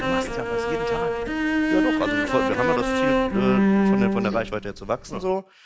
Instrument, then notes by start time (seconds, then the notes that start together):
cello
0.00 C4
0.27 A#3
1.26 D#4
2.04 D4
2.27 C4
2.55 B3
2.79 C4
3.31 G3